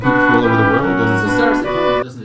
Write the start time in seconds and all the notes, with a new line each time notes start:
0.00 B3 D4 F#4 B4
0.41 E3 C#4 G4
0.82 F#3 F#4 A#4
1.23 B2 D4 B4
1.63 B3 F#4 B4 D5